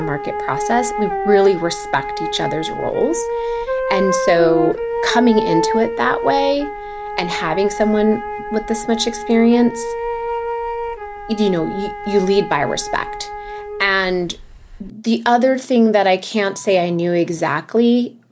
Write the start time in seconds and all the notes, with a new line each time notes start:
0.00 G#4
1.10 G4
1.45 G#4
2.92 A#4
3.66 C5
4.36 F4
4.76 A#4
5.10 A4
5.82 A#4
6.59 G#4
9.49 A#4
10.96 G#4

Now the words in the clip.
market process, we really respect each other's roles. And so coming into it that way and having someone with this much experience, you know, you, you lead by respect. And the other thing that I can't say I knew exactly